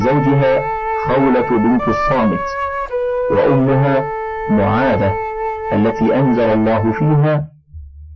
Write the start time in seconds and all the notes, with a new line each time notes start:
0.00 A4
1.78 D5
2.16 C#5
2.89 B4
3.65 A4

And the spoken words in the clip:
زوجها خولة بنت الصامت وأمها معاذة التي أنزل الله فيها